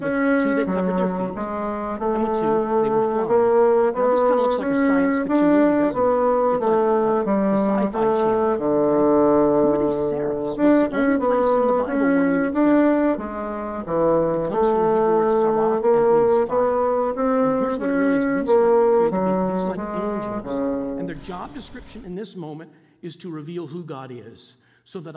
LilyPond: \new Staff \with { instrumentName = "bassoon" } { \time 4/4 \tempo 4 = 91 cis'4 fis4 gis4 a4~ | a4 ais4 b4 cis'4 | d'4 b4 a4 g4 | a4 d2. |
d'8 cis'8 b4 cis'4 d'4 | gis4 e4 a2 | ais4 b4 c'4 cis'4 | ais4 fis4 gis4 cis4 | }